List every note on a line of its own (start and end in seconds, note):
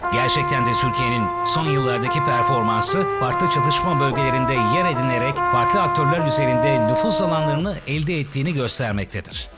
0.02 1.64 F4
1.64 2.05 G4
2.05 2.87 F4
2.87 3.28 G4
3.29 4.11 F4
4.13 4.54 E4
4.54 4.93 F4
4.93 5.34 E4
5.35 6.17 F4
6.17 7.61 D#4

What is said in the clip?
Gerçekten de Türkiye'nin son yıllardaki performansı farklı çatışma bölgelerinde yer edinerek farklı aktörler üzerinde nüfus alanlarını elde ettiğini göstermektedir.